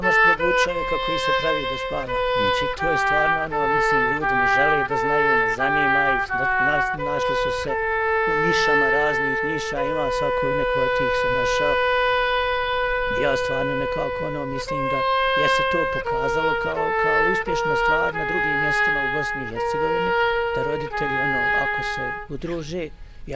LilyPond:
\new Staff \with { instrumentName = "oboe" } { \time 4/4 \tempo 4 = 86 a'8 b'8 c''2 b'4 | g'4 a'4 g'4 a'4 | g'4 fis'4 b'4 a'4~ | a'2 b'2~ |
b'1~ | b'4 c''2 ais'4 | a'4 ais'4 gis'2 | ais'2 gis'2 | }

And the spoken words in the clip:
možeš probući čovjeka koji se pravi da spava. Znači, to je stvarno ono, mislim, ljudi ne žele da znaju, ne zanima ih, da, nas, našli su se u nišama raznih niša, ima svako u neko od tih se našao. Ja stvarno nekako ono mislim da je se to pokazalo kao, kao uspješna stvar na drugim mjestima u Bosni i Hercegovini, da roditelji ono ako se udruže i